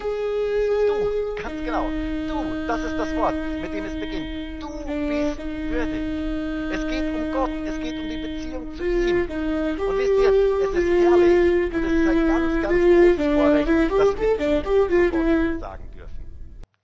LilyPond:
\new Staff \with { instrumentName = "viola" } { \time 4/4 \tempo 4 = 123 gis'2. dis'4~ | dis'1~ | dis'2 d'4 dis'4~ | dis'1~ |
dis'2 f'4 dis'4 | g'2 f'2 | e'2 f'4 d'4 | e'8 g'8 a'8 d'8 g'8 f'8 e'4 | }